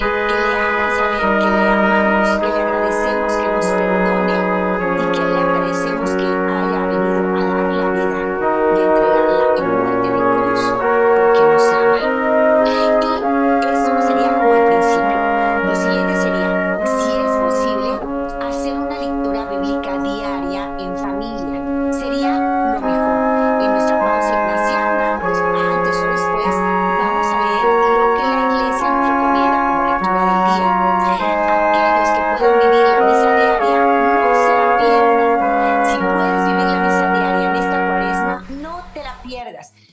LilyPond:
<<
  \new Staff \with { instrumentName = "flute" } { \time 4/4 \tempo 4 = 50 dis''2 b'2 | cis''4 ais'2~ ais'8 b'8 | cis''2 dis''4 f''4~ | f''4 dis''2 f''4~ |
f''2~ f''8 fis''8 gis''4~ | gis''2 ais''2 | gis''4 ais''4 gis''4 fis''4 | f''2 fis''2 | }
  \new Staff \with { instrumentName = "trumpet" } { \time 4/4 b'4 ais'4 gis'2~ | gis'4 fis'2.~ | fis'8 gis'8 ais'4. gis'4. | ais'2 gis'2~ |
gis'1 | c''4 cis''2.~ | cis''2 c''4 cis''8 dis''8 | cis''4. b'8 ais'2 | }
  \new Staff \with { instrumentName = "trombone" } { \time 4/4 gis'4 dis'2. | cis'2. dis'4 | cis'4 fis'4 dis'4 cis'4~ | cis'2 c'4 cis'4~ |
cis'2. dis'4~ | dis'4 gis'2 fis'4 | f'4 fis'8 f'8 dis'4 ais'4 | gis'4 cis'2. | }
  \new Staff \with { instrumentName = "bassoon" } { \time 4/4 gis4 g4 gis4 fis4 | f4 fis2 dis4 | ais,4 ais4 c'4 cis'8 c'8 | ais8 gis8 fis4 gis4 cis4~ |
cis2 cis'4 c'4 | gis4 f4 fis8 gis8 ais8 c'8 | cis'4 fis4 gis4 ais8 c'8 | cis'8 b8 ais8 gis8 fis2 | }
>>